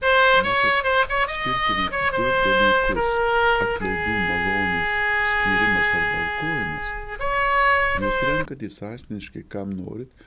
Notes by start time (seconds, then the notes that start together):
0.01 C5
0.43 C#5
0.83 C5
1.09 C#5
1.27 D#5
1.91 C#5
2.12 C5
2.95 A#4
3.80 G#4
7.19 C#5
8.00 C5